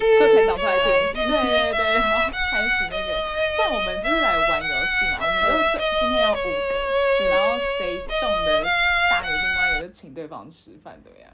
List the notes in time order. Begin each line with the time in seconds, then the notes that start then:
0.00 A4
0.56 C#5
1.14 D#5
1.72 E5
2.32 F#5
2.90 D#5
4.03 E5
4.60 F#5
5.20 E5
5.78 D#5
6.34 C#5
8.09 D#5
8.63 F5
9.23 F#5